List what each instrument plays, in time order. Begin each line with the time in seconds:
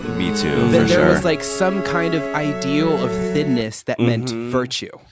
0.00 cello G#3, viola A4, violin C#5 F#5
0.61 cello F#3
1.22 cello C#4, viola G#4, violin E5
2.41 cello F#3, viola A4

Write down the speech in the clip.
me too, That for there sure. was like some kind of ideal of thinness that meant virtue.